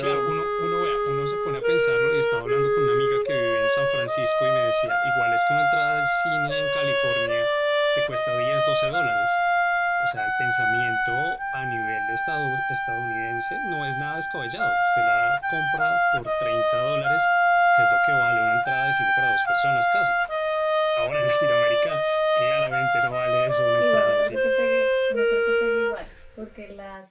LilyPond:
\new Staff \with { instrumentName = "clarinet" } { \time 4/4 \tempo 4 = 74 gis'2 ais'4 gis'4 | cis''4 dis''4 f''2 | cis''4 d''4 dis''4 f''4~ | f''8 fis''4. g''2~ |
g''2 f''4 g''8 f''8 | dis''4 f''2 g''4 | f''4 dis''4 d''4 dis''4 | f''8 dis''8 d''4 c''4 ais'4 | }